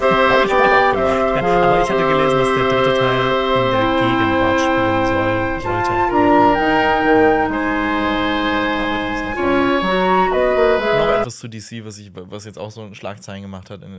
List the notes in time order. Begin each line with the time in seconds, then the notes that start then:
0.00 C4 G4 C5 E5
0.47 B3 D5 G5
0.94 C4 C5 E5
1.40 F3 G#4 F5
1.86 C4 G4 E5
3.72 E4 G5
5.62 F4 A5
6.08 D4 A#4 A#5
6.54 D#4 G5
7.04 D#3
7.48 G#3 C5 G#5
9.33 C#4 F4 C#5
9.81 F#3 F#4 A#5
10.31 B3 B4 D#5
10.55 A#3
10.78 G#3 G#4 E5